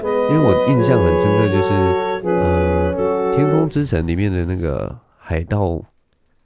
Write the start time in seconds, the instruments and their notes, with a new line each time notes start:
0.00 tuba G#3, horn B3, saxophone B4, clarinet D#5
0.40 tuba F#3
0.75 tuba F3, horn G#4, clarinet C#5
1.47 tuba F#3, horn F#4, saxophone A4
2.19 tuba F3, horn C#4, saxophone G#4, clarinet B4
2.95 tuba F#3, saxophone F#4, clarinet A4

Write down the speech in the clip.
因为我印象很深刻，就是呃，《天空之城》里面的那个海盗